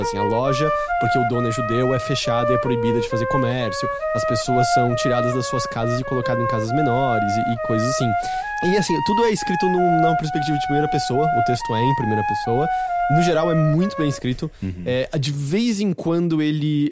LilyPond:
\new Staff \with { instrumentName = "flute" } { \time 4/4 \tempo 4 = 135 ais'4 d''4 f''4 dis''4~ | dis''4 d''4 ais'4 c''4 | cis''4 dis''4 f''4 dis''4 | cis''4 dis''8 cis''8 c''4 f''4~ |
f''4 dis''4 f''8 fis''8 gis''4 | ais''4 gis''4 f''4 fis''4~ | fis''4 f''4 ais''4 gis''4 | fis''4 f''4 dis''4 cis''4 | }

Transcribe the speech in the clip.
Assim, a loja, porque o dono é judeu, é fechada e é proibida de fazer comércio. As pessoas são tiradas das suas casas e colocadas em casas menores e, e coisas assim. E assim, tudo é escrito num- numa perspectiva de primeira pessoa. O texto é em primeira pessoa. No geral, é muito bem escrito. É, de vez em quando ele.